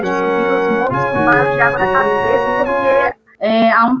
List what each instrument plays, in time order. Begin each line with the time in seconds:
0.00 tuba F#3, trombone C#4, horn A#4, trumpet F#5
0.89 tuba C#3, trombone F4, horn C#5, trumpet G#5
1.14 tuba D#3, trombone F#4
1.30 tuba C#3, trombone G#4
1.77 tuba F#3, trombone F#4, trumpet A#5
1.97 tuba G#3
2.23 tuba A#3
2.45 tuba B3
2.65 tuba C#4, trombone F4, trumpet G#5
2.92 horn B4